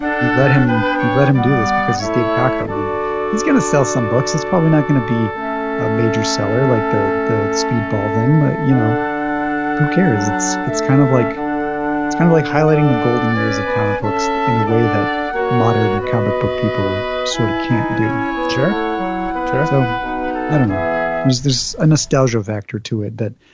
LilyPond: <<
  \new Staff \with { instrumentName = "flute" } { \time 4/4 \tempo 4 = 90 fis''4 g''4 fis''4 e''4 | d''1 | e''1~ | e''4 fis''2. |
e''4 fis''2. | gis''4 a''4 fis''2 | dis''2 gis''2 | fis''2. e''4 | }
  \new Staff \with { instrumentName = "oboe" } { \time 4/4 a'4 b'8 cis''8 d''4 cis''4 | a'1~ | a'1~ | a'1~ |
a'2. d''4~ | d''4 e''4 d''4 cis''4 | b'2. cis''4~ | cis''4 b'4. a'8 gis'4 | }
  \new Staff \with { instrumentName = "clarinet" } { \time 4/4 d'2 b4 e'4 | fis'1 | cis'1~ | cis'4 d'2.~ |
d'8 cis'8 d'2 a'4 | b'4 a'2 fis'4~ | fis'2 e'2~ | e'2 dis'4 b4 | }
  \new Staff \with { instrumentName = "bassoon" } { \time 4/4 d'8 cis'8 b4 g4 a4 | d1 | a1~ | a4 d2 fis4 |
a4 d2 d'4 | cis'8 b8 cis'4 d'4 ais4 | b2 e'8 dis'8 cis'8 b8 | a8 fis8 b4 b,4 e4 | }
>>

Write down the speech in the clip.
You let him you let him do this because he's Dave Cockrum, and he's going to sell some books. It's probably not going to be a major seller like the the Speedball thing, but you know, who cares? It's it's kind of like it's kind of like highlighting the golden years of comic books in a way that modern comic book people sort of can't do. Sure. Sure. So I don't know. There's there's a nostalgia factor to it that